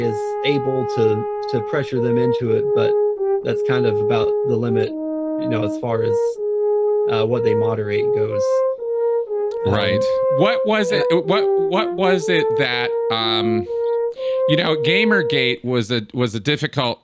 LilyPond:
\new Staff \with { instrumentName = "horn" } { \time 4/4 \tempo 4 = 123 gis'1 | ais'4 gis'4. g'8 gis'4~ | gis'4. g'8 dis'2 | ais'4 gis'2 ais'4 |
gis'4 c''4 ais'4 gis'8 ais'8 | c''2 b'4 g'4 | f'8 g'8 a'4 ais'4 f'4 | ais'4 c''4 ais'2 | }